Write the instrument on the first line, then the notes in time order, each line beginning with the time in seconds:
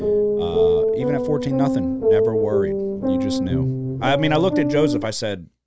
tuba
0.00 G#3
0.52 A3
1.00 B3
1.50 C4
2.01 A3
2.50 G3
3.02 C4
3.49 C3
4.03 C#4
4.50 D4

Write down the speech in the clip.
Uh, even at 14 nothing, never worried. You just knew. I mean, I looked at Joseph. I said,